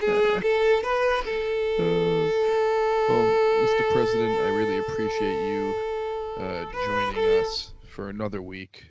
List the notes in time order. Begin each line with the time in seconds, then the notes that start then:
0.00 G#4
0.42 A4
0.83 B4
1.24 A4
6.72 B4
7.14 A4